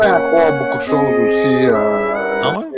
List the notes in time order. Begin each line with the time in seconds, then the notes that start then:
0.00 A#3 C#4 C#5 F#5
0.86 C4 G#4 D#5
1.70 C#4 E4 E5
2.14 A#4 F#5